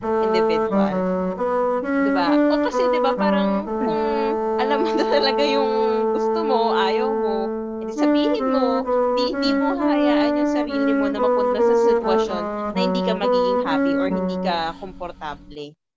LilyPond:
\new Staff \with { instrumentName = "bassoon" } { \time 4/4 \tempo 4 = 132 a4. g8 fis4 b4 | cis'4 d'4 b4 g4 | a1~ | a1~ |
a4. d'4 c'4 b8~ | b8 cis'4 d'2 cis'8~ | cis'8 b4 ais4 a8 gis4 | fis4 b4 cis'4 fis4 | }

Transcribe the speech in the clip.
individual. Mm-hmm. 'Di ba? O kasi 'di ba parang hmm. kung alam mo na talaga yung gusto mo, ayaw mo, edi sabihin mo, hindi hindi hmm. mo hayaan yung sarili mo na mapunta sa sitwasyon na hindi ka magiging happy or hindi ka komportable.